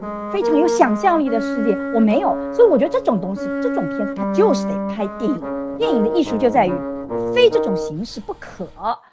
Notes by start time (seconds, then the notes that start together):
0.00 G#3
0.39 A#3
0.80 G#3
1.23 C#4
2.07 C#3
3.34 C#4
4.16 G3
4.97 G#3
5.40 C#3
5.79 D#3
6.24 G#2
6.64 C#3
7.08 A#2
7.49 D#3